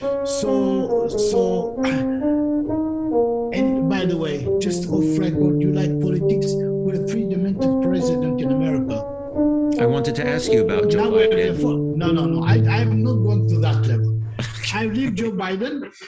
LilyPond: \new Staff \with { instrumentName = "tuba" } { \time 4/4 \tempo 4 = 135 cis'4 c'4 ais8 gis8 ais4 | c'4 d'4 dis'4 ais4 | c'4 fis4 g8 f8 dis4 | d2 g2~ |
g4 c'4 b4 c'4 | cis'4 d'4 ais4 b8 a8 | gis4 a4 d4 e4 | a,1 | }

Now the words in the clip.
So so. And by the way, just off record, you like politics? We're three demented president in America. I wanted to ask you about Joe now Biden. no, no, no. I, I'm not going to that level. I leave Joe Biden,